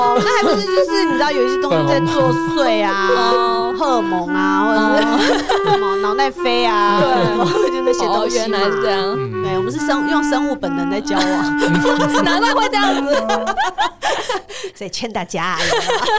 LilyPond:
\new Staff \with { instrumentName = "clarinet" } { \time 4/4 \tempo 4 = 142 gis'4. fis'8 e'4 fis'4 | e'2. fis'4~ | fis'4 e'4 d'2~ | d'4 g'2 f'4~ |
f'1 | g'2 fis'4 d'4~ | d'4 cis'4 d'2~ | d'2 cis'4 a4 | }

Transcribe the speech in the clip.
那还不是就是你知道有一些东西在作祟啊， 哦荷尔蒙啊，或者是什么脑袋飞啊，对然后就那些哦东，西原来这。样，嗯，对，我们是生用生物本能在交往，难怪会这样子。所以劝大家，